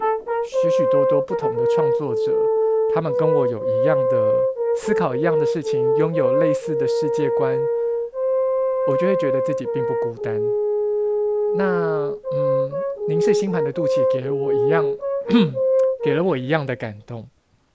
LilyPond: \new Staff \with { instrumentName = "horn" } { \time 4/4 \tempo 4 = 118 a'8 ais'8 c''4. ais'16 a'16 ais'4 | a'2 b'4 c''4~ | c''4 ais'8 a'8 ais'4 a'4 | c''4 ais'2. |
c''2. ais'4 | gis'1 | c''4 cis''8 gis'4 ais'8 c''4 | gis'4. cis''8 ais'8 c''4 ais'8 | }